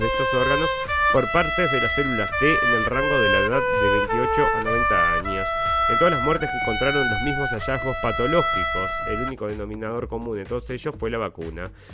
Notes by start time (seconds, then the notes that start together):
0.00 C5
0.87 D5
1.16 E5
2.31 D5
2.92 C5
3.51 B4
4.08 A4
4.64 D5
5.24 E5
6.39 F#5
7.59 E5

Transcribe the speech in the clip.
de estos órganos por parte de las células en el rango de la edad de 28 a 90 años. En todas las muertes encontraron los mismos hallazgos patológicos. El único denominador común de todos ellos fue la vacuna.